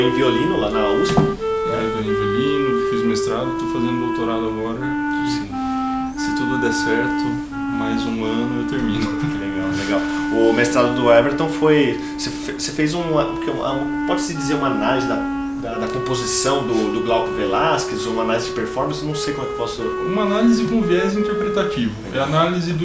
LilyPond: \new Staff \with { instrumentName = "clarinet" } { \time 4/4 \tempo 4 = 88 e'4 g'4 a'4 g'4~ | g'4 e'2 d'4 | c'4 d'2 cis'4 | d'1~ |
d'2. e'4 | d'4 cis'2 fis'4~ | fis'1 | gis'4 fis'4. gis'16 a'16 gis'4 | }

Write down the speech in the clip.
em violino lá na USP. Eu graduei em violino, fiz mestrado, estou fazendo doutorado agora. Sim. Se tudo der certo, mais um ano eu termino. Que legal, legal. O mestrado do Everton foi. Você fe- você fez um. Pode-se dizer uma análise da, da, da composição do, do Glauco Velasquez, uma análise de performance, não sei como é que posso. Uma análise com viés interpretativo. É a análise do